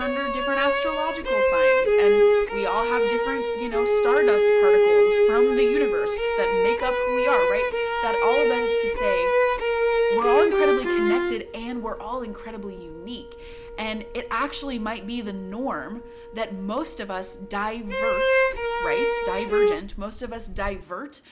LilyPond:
\new Staff \with { instrumentName = "violin" } { \time 4/4 \tempo 4 = 97 cis''2 c''4 gis'4 | ais'2 gis'2~ | gis'2 ais'4 b'4~ | b'8 ais'2 b'4 ais'8~ |
ais'8 gis'8 g'8 f'4 ais'4.~ | ais'1~ | ais'1~ | ais'4 c''4 ais'4. gis'8 | }